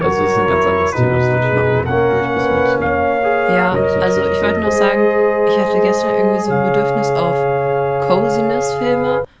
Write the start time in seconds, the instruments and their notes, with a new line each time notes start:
0.00 tuba F#3, trombone F#4, horn A#4, trumpet C#5
0.47 trombone E4
0.92 tuba B2, trombone D#4, horn F#4, trumpet B4
1.41 horn G#4
1.84 tuba A#3, trombone C#4, horn A#4, trumpet F#5
2.35 horn B4
2.81 horn C#5, trumpet F5
3.22 trombone G#4
3.71 tuba F#3, trombone A#4, trumpet D#5
4.61 tuba G#3, trombone G#4, horn C5
6.45 tuba C#3, horn C#5, trumpet F5
8.80 horn B4